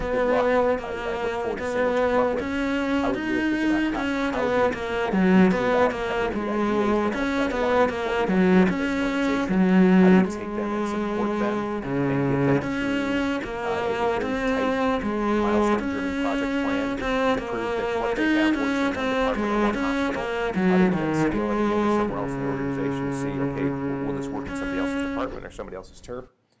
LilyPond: \new Staff \with { instrumentName = "cello" } { \time 4/4 \tempo 4 = 76 b4 ais4 b4 cis'4 | dis'4 cis'8 b8 ais8 fis8 b8 ais8 | gis4 cis'8 b8 ais8 fis8 cis'4 | fis4 gis2 cis4 |
cis'4 ais4 c'4 gis4 | cis'4. c'8 ais4 dis'8 cis'8 | c'8 gis8 cis'8 ais8 fis8 dis8 gis4 | cis2. cis'4 | }